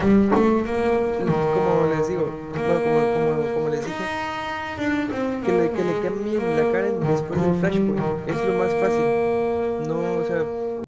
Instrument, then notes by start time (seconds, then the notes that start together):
double bass
0.00 G3
0.35 A3
0.65 A#3
1.28 D#3
2.56 A#3
3.86 D#4
4.78 D4
5.11 C4
5.42 A#3
5.74 G#3
6.38 A#3
7.02 D#3
7.36 F3
7.67 G3
7.98 D#3
8.31 A#3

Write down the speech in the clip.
como les digo, bueno, como, como, como les dije, que le, que le cambien la cara después del Flashpoint, es lo más fácil. No, o sea,